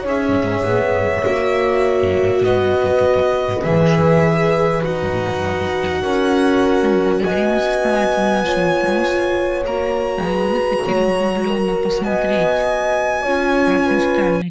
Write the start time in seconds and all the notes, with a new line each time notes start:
0.00 C#4 G#4 C#5
0.08 E5
0.64 B3
1.24 A#3 F#4
2.43 B3 B4 D#5
3.63 E3 G#4 E5
4.82 D#4 F#4 F#5
6.02 C#4 A#4
7.23 B3 D#5 G#5
8.43 F4 C#5
9.65 A#3 F#4 A#5
10.20 G#3 B4
10.85 F#3 C#5
11.46 A#4
12.03 B3 D#5 G#5
13.21 C#4 F4 C#5
13.85 B4